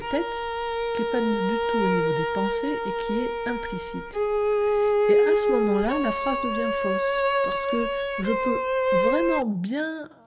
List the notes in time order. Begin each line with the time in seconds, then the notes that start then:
0.00 A#4
4.12 G#4
5.88 C#5
8.24 C5